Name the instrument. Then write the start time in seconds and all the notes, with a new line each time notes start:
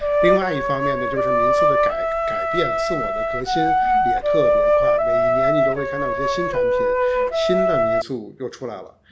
flute
0.00 D5
0.39 C#5
1.16 D5
1.89 E5
3.43 F#5
4.22 D5
4.98 E5
5.75 C#5
6.52 B4
7.30 E5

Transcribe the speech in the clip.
另外一方面呢，就是民宿的改改变、自我的革新也特别快，每一年你都会看到一些新产品、新的民宿又出来了，